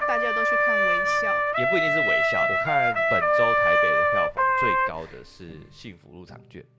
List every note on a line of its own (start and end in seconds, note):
0.00 1.53 D5
1.53 2.66 E5
2.66 2.94 F5
2.95 3.21 E5
3.21 4.33 D5
4.37 4.93 C5